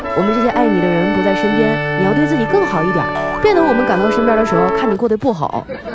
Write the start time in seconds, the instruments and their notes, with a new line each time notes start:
0.00 tuba C#4, trombone E4, oboe A4 E5
0.48 tuba D4, oboe F#5
0.55 trombone D4
1.48 tuba D3
2.47 tuba F#3, oboe D5
3.50 tuba G3, oboe G4 B4
3.98 tuba G#3, oboe E4
4.45 tuba A3, trombone C#4, oboe A4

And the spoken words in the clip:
我们这些爱你的人不在身边，你要对自己更好一点，别等我们赶到身边的时候看你过得不好，